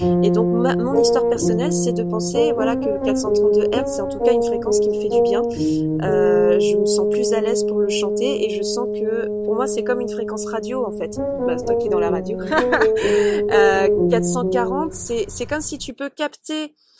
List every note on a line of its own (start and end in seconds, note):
0.00 0.90 F3
0.92 1.38 A#3
1.41 2.34 F3
2.34 2.57 A#3
2.58 2.81 C4
2.81 3.01 C#4
3.01 3.24 C4
3.25 3.71 G#3
3.74 4.19 C#4
4.19 4.64 A#3
4.64 5.10 G#3
5.10 5.56 A#3
5.56 6.02 D#3
6.04 11.16 G#3
11.16 11.38 C#4
11.38 11.62 B3
11.65 11.85 A#3
11.85 12.06 G#3
12.06 12.53 F#3
12.57 12.77 B3
12.77 13.00 A3
13.02 13.49 G#3
13.50 13.73 A3
13.73 13.96 G#3
13.97 14.40 F3
14.40 14.87 F#3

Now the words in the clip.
Et donc mon histoire personnelle, c'est de penser voilà que le 432 Hz, c'est en tout cas une fréquence qui me fait du bien. Euh, je me sens plus à l'aise pour le chanter et je sens que pour moi c'est comme une fréquence radio en fait. Mm Bah, stocké dans la radio. Euh, 440, c'est c'est comme si tu peux capter